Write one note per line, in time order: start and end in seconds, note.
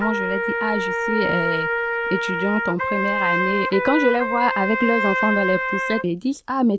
0.00 2.78 A#4
2.78 3.71 C5
3.71 4.18 B4
4.19 6.05 C5